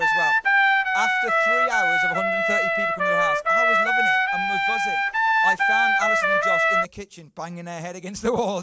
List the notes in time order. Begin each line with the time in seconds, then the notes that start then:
0.00 A5
0.44 G5
0.84 F#5
1.27 E5
1.71 F#5
2.14 E5
2.98 D5
3.45 E5
3.85 F#5
4.27 G5
5.13 A5
5.59 G5
6.01 E5
6.22 D5
6.41 E5